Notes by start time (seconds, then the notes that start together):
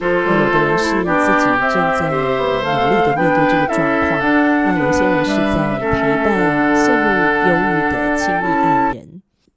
0.00 F3 F4 A4 C5
0.25 G3
0.50 A3
0.79 E4
1.04 B3 D4 G4 D5
1.57 C4 E5
2.09 G4 C5
2.37 B3
2.62 A3 A4 F5
3.14 B3 D4 B4 G5
3.66 C#4 E4 A4 E5
4.20 D4 F#5
4.75 B3 B4
5.25 G3 E5
5.80 A3 C#4 A4
6.32 D3 D4 F#5
7.90 D4
8.19 G5
8.40 C#4 E4 A5